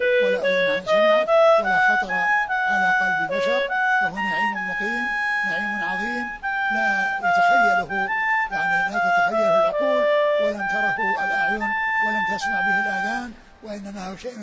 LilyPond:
\new Staff \with { instrumentName = "clarinet" } { \time 4/4 \tempo 4 = 145 b'4 cis''4 dis''4 e''4 | fis''4 gis''4 fis''2 | cis''4 fis''4 ais''4 gis''4~ | gis''2.~ gis''8 g''8~ |
g''4. f''4. g''8 a''8~ | a''8 g''4 f''4 e''4 d''8~ | d''4. g''4 a''8 g''4 | a''2 g''2 | }